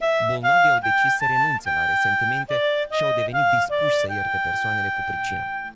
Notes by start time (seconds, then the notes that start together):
0.01 E5
0.42 F5
0.82 G5
1.19 A5
1.64 G5
2.48 D5
2.90 D#5
3.32 F5
3.69 D5
4.08 G5